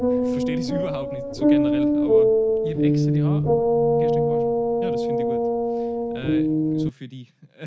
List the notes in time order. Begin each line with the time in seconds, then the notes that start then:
0.00 B3
0.68 C#4
1.41 D4
2.06 A3
2.75 D3
3.45 A#3
6.24 D#3